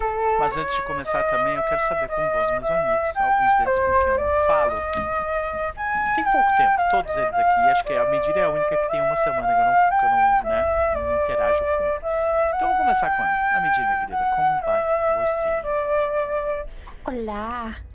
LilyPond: \new Staff \with { instrumentName = "flute" } { \time 4/4 \tempo 4 = 115 a'4 cis''4 dis''4 e''4 | dis''4 e''4 g''4 c''4 | d''4 dis''2 gis''4 | g''4 f''8 dis''8 f''4 d''4~ |
d''4 e''4 f''4 g''4 | e''4 d''2 e''4 | fis''4 g''2 fis''4 | e''2 d''2 | }